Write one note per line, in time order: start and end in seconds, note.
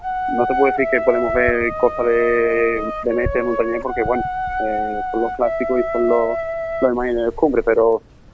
0.00 0.77 F#5
0.77 1.51 E5
1.51 3.06 D#5
3.07 3.84 C#5
3.85 5.38 F#5
5.38 6.92 E5